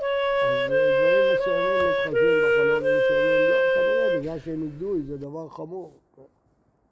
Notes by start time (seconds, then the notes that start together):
0.00 C#5
0.68 C5
1.38 C#5
2.11 A#4
2.81 C5